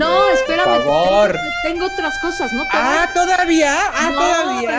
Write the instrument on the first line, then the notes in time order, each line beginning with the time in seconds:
violin
0.04 C5
0.45 D5
0.88 D#5
1.32 F5
1.74 G5
3.91 E5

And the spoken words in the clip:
No, espérame, Por favor. Tengo, tengo, otras cosas, ¿no? Ah, todavía. Ah, No, todavía.